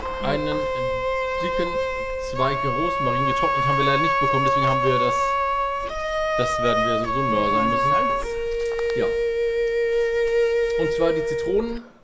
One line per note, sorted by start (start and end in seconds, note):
0.00 2.35 C5
2.35 5.88 C#5
5.89 7.04 D#5
7.04 8.22 C#5
8.22 11.75 A#4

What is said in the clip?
Einen äh, dicken Zweig Rosmarin getrocknet haben wir leider nicht bekommen, deswegen haben wir das. Das werden wir sowieso mörsern müssen. Salz. Ja. Und zwar die Zitronen,